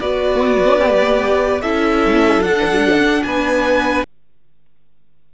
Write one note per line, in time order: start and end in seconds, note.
0.00 1.63 B3
0.00 0.78 F#4
0.00 1.61 B4
0.00 1.61 D5
0.78 1.59 G4
1.61 2.41 C#4
1.61 2.44 E4
1.61 3.23 A4
1.61 2.42 E5
2.41 3.22 D4
2.41 4.04 D4
2.41 3.23 F#5
3.23 4.04 B3
3.23 4.04 B4
3.23 4.04 G#5